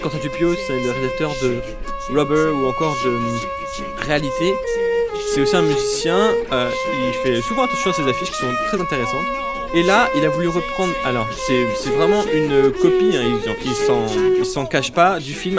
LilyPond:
\new Staff \with { instrumentName = "viola" } { \time 4/4 \tempo 4 = 132 c''1 | cis''1~ | cis''4~ cis''16 c''4 ais'4 gis'8.~ | gis'4~ gis'16 ais'4 c''4.~ c''16~ |
c''16 cis''2 dis''4 cis''8.~ | cis''4~ cis''16 c''4.~ c''16 cis''4~ | cis''4 c''4 gis'4 ais'8 gis'8 | fis'4 gis'8 ais'8 gis'4 fis'4 | }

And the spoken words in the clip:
Quentin Dupieux, c'est le réalisateur de Rubber ou encore de Réalité. C'est aussi un musicien. Euh, il fait souvent attention à ses affiches qui sont très intéressantes. Et là, il a voulu reprendre. Alors, c'est vraiment une copie. Hein, il s'en cache pas du film.